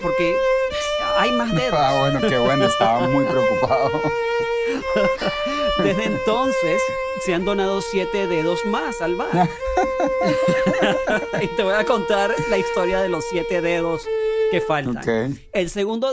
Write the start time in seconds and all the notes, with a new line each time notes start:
0.00 C5
0.70 D5
1.47 D#5
2.18 D5
2.95 C5
3.66 A#4
4.80 C5
5.21 D5
5.89 C5
7.39 A#4
9.59 C5
11.07 A#4
14.03 A4